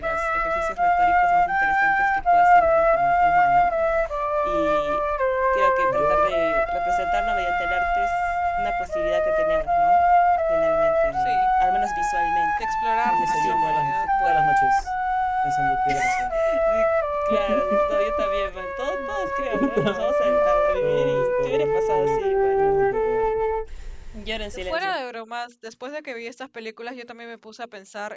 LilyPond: \new Staff \with { instrumentName = "flute" } { \time 4/4 \tempo 4 = 81 e''4 f''4 g''4 f''8 e''8 | f''4 e''8 d''4. c''4 | d''8 e''8 f''2. | dis''4 f''4 e''4 fis''4 |
gis''4 a''2 g''4 | fis''2 e''4 d''4~ | d''4 cis''2 d''4 | b'4 a'4 g'4 a'4 | }